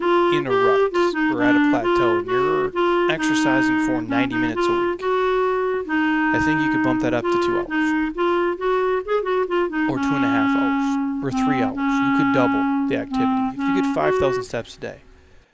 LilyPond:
\new Staff \with { instrumentName = "clarinet" } { \time 4/4 \tempo 4 = 133 f'4 g'4 f'8 dis'8 d'4 | f'4 fis'4 f'4 dis'4~ | dis'4 cis'8 dis'8 f'4 fis'4~ | fis'4 dis'2. |
f'4 dis'4 f'4 fis'4 | gis'8 fis'8 f'8 dis'8 cis'2~ | cis'4 c'4 cis'2~ | cis'4 c'4 cis'4 fis'4 | }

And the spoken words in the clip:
in a rut or at a plateau and you're exercising for 90 minutes a week, I think you could bump that up to two hours or two and a half hours or three hours. You could double the activity. If you get 5,000 steps a day,